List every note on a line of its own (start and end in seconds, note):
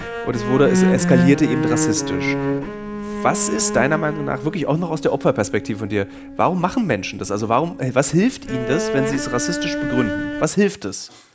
0.00 0.32 A#3
0.33 0.63 G#3
0.63 0.96 F#3
0.99 1.31 F3
1.31 1.96 D#3
1.96 2.61 C#3
2.64 4.57 G#3
4.57 8.48 C#4
8.48 9.13 A3
9.15 10.44 D4